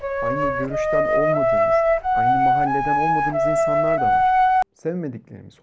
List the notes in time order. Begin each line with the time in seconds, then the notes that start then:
0.00 C#5
0.69 D#5
1.33 E5
2.01 F#5
2.65 G#5
3.31 E5
3.97 F#5